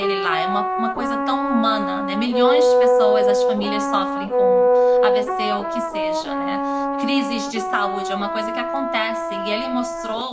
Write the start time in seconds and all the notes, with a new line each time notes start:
0.00 G4
0.30 F#4
0.98 C#4
2.30 B3
3.63 C#4
4.28 B3
5.26 F#4
5.60 E4
5.92 D#4
6.24 C#4
7.54 F#4
8.20 E4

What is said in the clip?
ele lá. É uma, uma coisa tão humana, né? Milhões de pessoas, as famílias sofrem com AVC ou o que seja, né? Crises de saúde é uma coisa que acontece. E ele mostrou